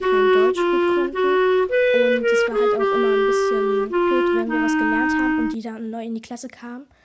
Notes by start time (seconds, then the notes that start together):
0.00 F#4
0.54 F4
1.12 F#4
1.68 B4
2.21 A#4
2.51 G#4
2.77 G4
3.89 F4
4.46 D#4